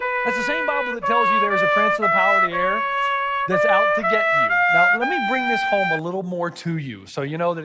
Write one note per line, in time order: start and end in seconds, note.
0.00 0.99 B4
1.02 1.49 C#5
1.49 1.99 D5
2.01 2.51 E5
2.51 3.50 C#5
3.50 4.00 D5
4.02 4.49 E5
4.49 4.99 F5
5.00 5.99 G5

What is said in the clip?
That's the same Bible that tells you there's a prince of the power of the air that's out to get you. Now, let me bring this home a little more to you so you know that